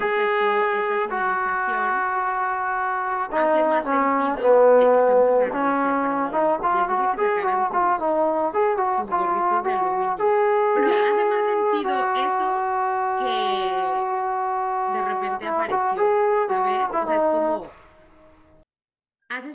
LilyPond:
\new Staff \with { instrumentName = "trombone" } { \time 4/4 \tempo 4 = 109 gis'2 fis'2~ | fis'2 dis'4 cis'4 | b2 cis'4. dis'8 | f'8 fis'8 gis'8 fis'8 f'8 dis'4 gis'8 |
fis'8 f'4 fis'4 gis'4.~ | gis'4. fis'2~ fis'8~ | fis'1 | e'8 fis'8 gis'4 fis'8. e'16 dis'4 | }